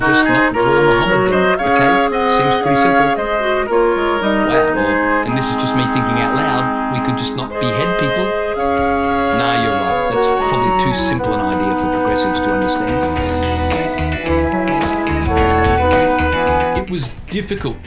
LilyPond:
<<
  \new Staff \with { instrumentName = "flute" } { \time 4/4 \tempo 4 = 114 ais'8 c''8 cis''4. dis''8 f''4 | fis''4 f''4 dis''4 cis''4 | dis''4 c''4 gis'2~ | gis'2~ gis'16 dis''4.~ dis''16~ |
dis''16 f''2. fis''8 ais''16~ | ais''8. gis''8 fis''2~ fis''8.~ | fis''2. gis''4~ | gis''4 fis''2 gis''4 | }
  \new Staff \with { instrumentName = "oboe" } { \time 4/4 fis'8 gis'8 ais'4. c''8 cis''4 | dis''4 cis''4 c''4 ais'4~ | ais'4 gis'4 dis'2~ | dis'2~ dis'16 c''4.~ c''16~ |
c''16 cis''2.~ cis''8.~ | cis''4~ cis''16 b'2~ b'8.~ | b'1~ | b'4 cis''4 b'2 | }
  \new Staff \with { instrumentName = "clarinet" } { \time 4/4 dis'4 f'4 fis'4 gis'4~ | gis'2~ gis'8 fis'8 f'4 | dis'2 c'2~ | c'2~ c'16 gis'4.~ gis'16~ |
gis'2.~ gis'16 fis'8.~ | fis'8. e'8 dis'2~ dis'8.~ | dis'2. e'4~ | e'2 dis'4 b4 | }
  \new Staff \with { instrumentName = "bassoon" } { \time 4/4 dis'4 ais4 fis4 cis'4 | c'4 cis'4 gis4 ais8 gis8 | g8 dis8 gis2.~ | gis1~ |
gis16 cis'2~ cis'8 b8 ais8 gis16~ | gis16 fis4 b2~ b8.~ | b2. e8 fis8 | gis4 a4 b4 e4 | }
>>